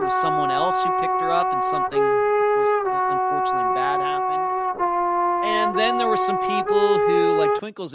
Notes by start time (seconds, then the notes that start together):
0.00 F#4
1.91 G#4
2.84 F#4
4.78 F4
5.73 F#4
6.66 G#4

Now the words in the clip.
was someone else who picked her up and something, of course, unfortunately bad happened. And then there were some people who, like Twinkle's